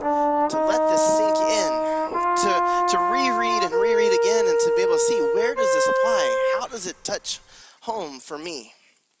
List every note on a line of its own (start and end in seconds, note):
0.00 0.51 D4
0.51 2.10 D#4
2.13 3.70 F4
3.70 5.56 A#4
5.56 6.62 C5